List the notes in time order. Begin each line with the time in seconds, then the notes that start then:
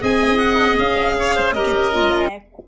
0.00 C4 G#4 D#5 G#5
0.38 F#5
0.78 C#4 F5
1.18 C#5
1.35 C5
1.53 G4 A#4 D#5
1.92 F4